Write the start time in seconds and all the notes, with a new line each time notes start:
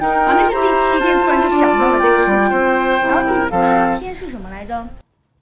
0.00 D#4 A#4 G5
0.27 F4
0.49 E4 G4 C5 A#5
0.99 F4 A5
1.27 E4
1.50 D4 D5
1.78 C4
1.98 A#3 G5
2.26 G3
2.49 C4 C5
3.01 C3 E4
3.26 A#4
3.49 F3 C4 A4 F5